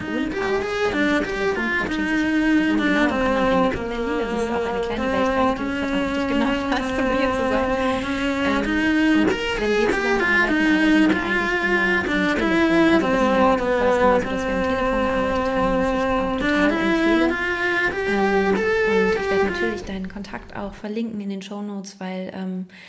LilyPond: \new Staff \with { instrumentName = "cello" } { \time 4/4 \tempo 4 = 97 dis'8 g'8 gis'8 d'8 g'8 f'8 dis'4~ | dis'8 d'8 c'4 ais2 | c'4 cis'2 c'4~ | c'4 cis'4 dis'4 ais'8 gis'8 |
g'8 f'8 dis'4 f'4. d'8 | e'4 c'4 b4 c'4~ | c'2~ c'8 d'8 e'4 | f'4 g'4 a'4 g'8 f'8 | }